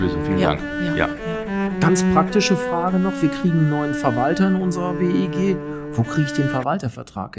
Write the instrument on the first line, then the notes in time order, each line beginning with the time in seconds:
cello
0.00 D3
0.59 D4
1.17 A3
1.46 G3
1.70 F#3
2.29 B3
2.90 C#4
3.47 D4
4.60 D3
6.04 D4